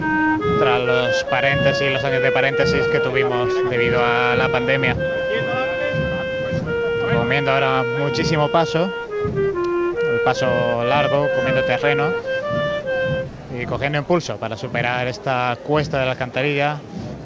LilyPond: \new Staff \with { instrumentName = "clarinet" } { \time 4/4 \tempo 4 = 145 dis'4 gis'4 ais'8 c''8 cis''4~ | cis''4 b'4 ais'4. gis'8 | fis'4 ais'2. | c''1 |
ais'1~ | ais'2 gis'8 g'8 f'4 | ais'4 c''4 d''4 c''4~ | c''8 ais'4 c''8 d''4 c''4 | }